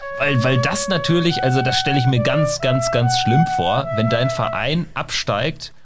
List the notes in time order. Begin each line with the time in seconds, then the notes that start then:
0.00 C#5
1.27 F#5
2.14 D5
2.59 E5
2.99 F#5
3.82 E5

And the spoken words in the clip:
Weil, weil das natürlich, also das stelle ich mir ganz, ganz, ganz schlimm vor, wenn dein Verein absteigt.